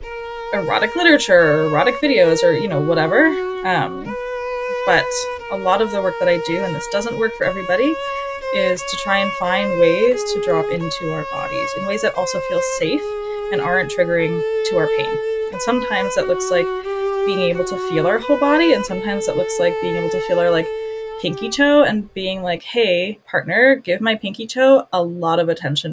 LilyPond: \new Staff \with { instrumentName = "violin" } { \time 4/4 \tempo 4 = 89 ais'2 cis''4 ais'4 | fis'2 b'2 | ais'2. cis''4~ | cis''8 c''8 cis''4 c''4 gis'4 |
cis''2 c''4 gis'4~ | gis'4 a'2 b'4 | fis'4 g'4 fis'4 b'4 | a'2.~ a'8 g'8 | }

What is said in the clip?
erotic literature or erotic videos or, you know, whatever. Um, but a lot of the work that I do, and this doesn't work for everybody, is to try and find ways to drop into our bodies in ways that also feel safe and aren't triggering to our pain. And sometimes that looks like being able to feel our whole body, and sometimes that looks like being able to feel our like pinky toe and being like, hey, partner, give my pinky toe a lot of attention